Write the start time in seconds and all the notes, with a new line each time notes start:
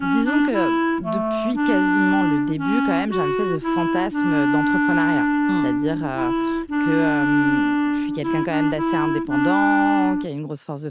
0.00 C#4
0.24 D4
0.51 E4
1.02 A3
1.53 D4
2.55 C#4
3.08 F#4
3.60 E4
4.10 D4
6.13 E4
6.69 D4
8.21 E4
8.48 D4
8.74 E4
9.25 D4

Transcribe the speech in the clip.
Disons que depuis quasiment le début, quand même, j'ai un espèce de fantasme d'entrepreneuriat. Hmm. C'est-à-dire euh, que euh, je suis quelqu'un quand même d'assez indépendant, qui a une grosse force de